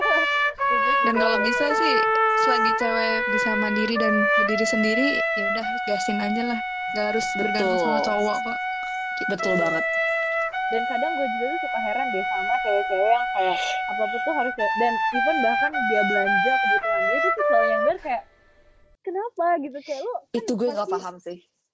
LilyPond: \new Staff \with { instrumentName = "trumpet" } { \time 4/4 \tempo 4 = 107 d''4 cis''4 b'4 a'4~ | a'4 b'2 d''4 | e''2 fis''2~ | fis''1~ |
fis''8. e''2 fis''4~ fis''16~ | fis''1~ | fis''2 a''4 g''4 | fis''4 g''4 e''4 d''4 | }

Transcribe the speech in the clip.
Dan kalau bisa cewek. sih selagi cewek bisa mandiri dan berdiri sendiri, ya udah gasin aja lah. Gak harus bergantung sama cowok kok. Gitu. betul banget dan kadang gue juga tuh suka heran deh sama cewek-cewek yang kayak apa pun tuh harus cewek- dan even bahkan dia belanja kebutuhan dia tuh tuh cowok yang bayar kayak kenapa gitu kayak lu kan itu gue nggak paham sih